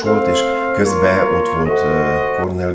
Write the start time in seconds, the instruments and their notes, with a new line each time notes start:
0.00 tuba A3, trombone C4, horn C5, trumpet F5
0.82 tuba A#3, trombone F4, horn A#4, trumpet C#5
1.64 tuba A3, trombone F#4, horn C5, trumpet D#5